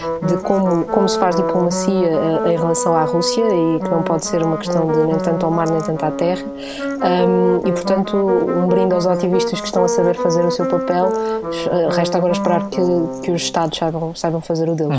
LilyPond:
\new Staff \with { instrumentName = "bassoon" } { \time 4/4 \tempo 4 = 142 e8 fis8 gis8 e8 a4 e4 | fis4 gis8 a8 b2~ | b4 fis4 gis4 f8 ais8 | fis4 gis4 cis2 |
cis'8 c'8 ais4 f8 g8 gis8 ais8 | c'8 ais8 gis8 f8 ais8 gis8 ais4 | b4 c'4 a4 e4 | f4 g4 c2 | }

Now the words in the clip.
de como, como se faz diplomacia uh, em relação à Rússia e que não pode ser uma questão de nem tanto ao mar nem tanto à terra. Um, e portanto, um brinde aos ativistas que estão a saber fazer o seu papel. Uh, resta agora esperar que, que os Estados saibam, saibam fazer o deles.